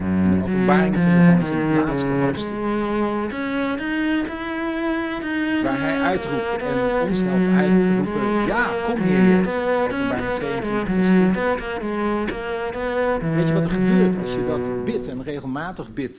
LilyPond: \new Staff \with { instrumentName = "cello" } { \time 4/4 \tempo 4 = 127 fis,4 fis4 f4 dis4 | cis4 gis2 cis'4 | dis'4 e'2 dis'4 | cis'4 ais4 b4 fis4~ |
fis4 gis4 ais4 fis4 | b4 cis'8 b8 ais8 gis8 fis4 | b8 ais8 gis4 ais4 b4 | e4 fis4 b,2 | }